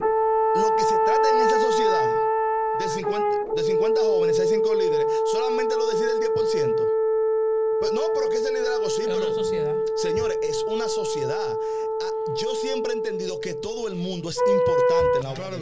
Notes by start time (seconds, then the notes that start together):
0.00 A4
3.03 G#4
3.49 A4
14.35 B4